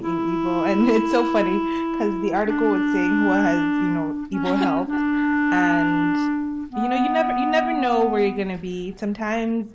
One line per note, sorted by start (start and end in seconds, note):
0.00 2.42 E4
2.45 4.27 D4
4.28 4.86 C#4
4.86 6.67 D4
6.69 8.51 B3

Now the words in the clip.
in Igbo. And it's so funny because the article was saying who has you know Igbo helped, and you know you never you never know where you're gonna be. Sometimes